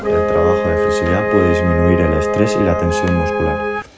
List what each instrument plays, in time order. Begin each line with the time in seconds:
0.00 tuba G#3, trombone G#4, horn C5, trumpet D#5
2.88 trumpet G#5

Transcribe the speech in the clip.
El trabajo de flexibilidad puede disminuir el estrés y la tensión muscular.